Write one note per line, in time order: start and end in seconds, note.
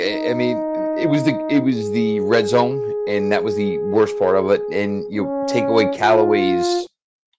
0.00 1.71 D#4
1.71 5.12 G#4
5.12 5.98 C#4
5.98 6.84 F4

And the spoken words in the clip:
I, I, mean, it was the it was the red zone, and that was the worst part of it. And you take away Callaway's